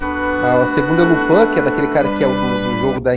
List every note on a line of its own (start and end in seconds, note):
0.00 0.99 B3
0.00 2.98 D4
0.00 1.98 F#4
0.00 2.98 B4
1.00 2.00 A3
1.98 2.98 G3
1.98 2.98 B4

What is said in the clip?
A segunda é Lupin, que é daquele cara que é o do, do jogo da